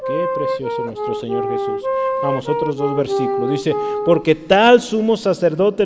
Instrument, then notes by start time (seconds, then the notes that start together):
saxophone
0.00 C5
0.60 A#4
0.92 G#4
1.24 G4
1.81 C5
2.43 A#4
2.74 G#4
3.04 G4
3.65 G#4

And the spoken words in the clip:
qué precioso nuestro Señor Jesús. Vamos, otros dos versículos. Dice, porque tal sumo sacerdote